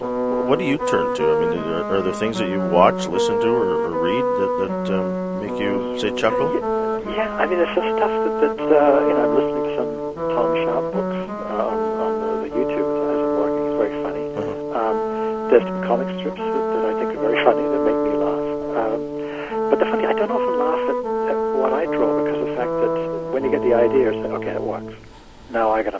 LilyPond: \new Staff \with { instrumentName = "bassoon" } { \time 4/4 \tempo 4 = 77 b,4 b8 ais8 gis4 fis4 | ais4 b4 fis4 b,4 | b8 a8 gis4 a4 d4~ | d4 e4 fis8 gis8 a4 |
d2. a4 | fis4 a4 d2~ | d4 a4 b4 a4 | d4 e4 a,2 | }